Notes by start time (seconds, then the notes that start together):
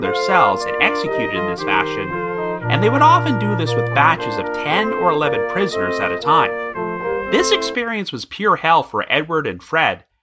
0.00 A3 F4 C5 F5
0.52 A#3 A#4
0.59 D5
0.79 D4
1.05 G3 D#4 D#5
1.32 F3 F4 A4
1.57 D#3 G4 A#4 C5
2.09 F3 F4 A4
2.36 D#4
2.60 A#2 D4 F4 A#4
3.64 A#3 D5
3.92 C4
4.16 A#3 D4 C5
4.43 A#4
4.68 A3 C4 C5
5.22 A#3 D5
5.70 A3 C4 D#5
6.21 A#3 D5
6.73 F3 A3 C5
7.01 G3 A#3
7.24 A3 C4
7.51 E4